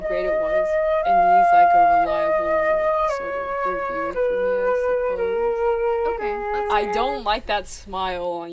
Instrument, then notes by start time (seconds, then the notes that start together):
flute
0.00 D#5
1.02 F5
2.05 D#5
3.09 C#5
4.14 B4
5.17 A#4
6.18 G#4